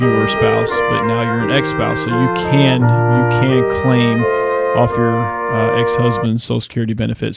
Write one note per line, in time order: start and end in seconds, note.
0.00 0.34 G3
0.00 0.68 G4
0.00 2.11 A#4
0.00 0.68 D#5
0.36 0.71 A3
0.68 1.40 A#3
0.68 1.38 F4
0.68 1.02 D5
1.02 2.77 C5
1.39 2.09 D#3
1.39 2.08 G4
2.08 2.78 F3
2.08 2.43 F4
2.08 2.80 A4
2.43 2.78 D#4
2.78 3.48 A#2
2.78 3.47 D4
2.78 3.48 F4
2.78 3.49 A#4
3.47 4.18 G3
3.47 4.17 G4
3.47 4.18 A#4
3.47 4.89 D#5
4.18 4.87 A3
4.18 6.26 F4
4.18 4.88 C5
4.88 6.26 A#3
4.88 6.26 A#4
4.88 6.26 D5